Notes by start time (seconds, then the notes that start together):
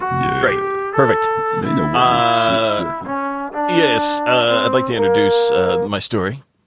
0.00 F#4
0.47 G4
0.93 A4
1.64 E4
3.05 C#4
3.52 D4
4.47 C4
4.95 A#3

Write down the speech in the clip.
Yeah, Great. Perfect. They know what Uh, shit's sexy. Yes, uh, I'd like to introduce uh, my story.